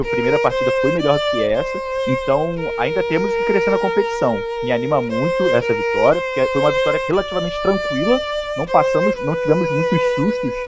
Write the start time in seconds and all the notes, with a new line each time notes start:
0.03 A#4
0.49 C5
0.98 D5
1.54 C5
2.56 A#4
5.09 C5
5.60 A#4
6.11 C5
7.14 D5
8.67 C5
9.15 B4